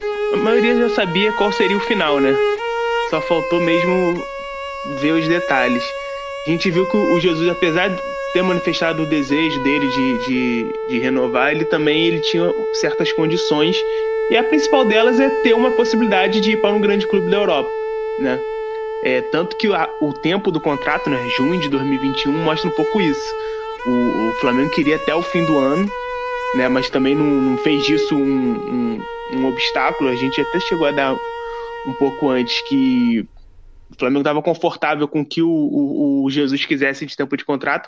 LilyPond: \new Staff \with { instrumentName = "violin" } { \time 4/4 \tempo 4 = 58 gis'4 ais'4 gis'8 ais'8 c''4 | cis''2~ cis''8 c''8 cis''4~ | cis''4 b'4 a'2~ | a'1~ |
a'1 | b'4 a'2 b'4 | cis''4 b'4 gis'2 | ais'1 | }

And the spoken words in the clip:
a maioria já sabia qual seria o final, né? Só faltou mesmo ver os detalhes. A gente viu que o Jesus, apesar ter manifestado o desejo dele de, de, de renovar, ele também ele tinha certas condições, e a principal delas é ter uma possibilidade de ir para um grande clube da Europa, né? É, tanto que a, o tempo do contrato, né, junho de 2021, mostra um pouco isso. O, o Flamengo queria até o fim do ano, né, mas também não, não fez disso um, um, um obstáculo. A gente até chegou a dar um pouco antes que o Flamengo estava confortável com que o, o, o, Jesus quisesse de tempo de contrato,